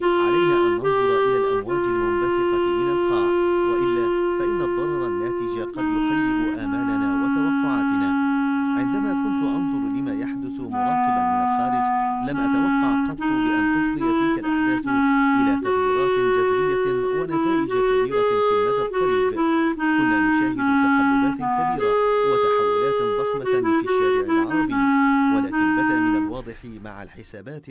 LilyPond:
\new Staff \with { instrumentName = "clarinet" } { \time 4/4 \tempo 4 = 73 f'4 g'4 f'2~ | f'2. dis'4 | cis'1~ | cis'4 b2 cis'4 |
dis'4 e'8 dis'8 cis'4 fis'4~ | fis'4 e'8 fis'8 gis'4 fis'8 e'8 | dis'4 cis'4 b8 gis'4.~ | gis'8 fis'16 e'16 fis'8 e'16 dis'16 cis'4 dis'4 | }